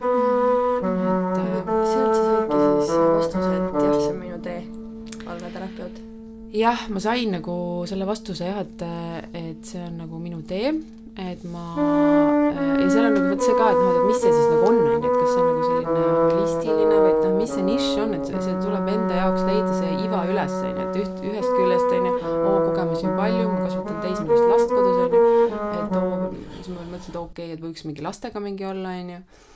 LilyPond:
\new Staff \with { instrumentName = "bassoon" } { \time 4/4 \tempo 4 = 73 b4 fis4 a4 d8 e8 | fis8 d8 a2.~ | a1~ | a2~ a16 d'4 cis'8.~ |
cis'16 b4 ais4 b4 e8.~ | e16 dis4 cis4 fis4.~ fis16~ | fis2 b4 e4 | fis4 gis8 ais8 b8 ais8 gis8 fis8 | }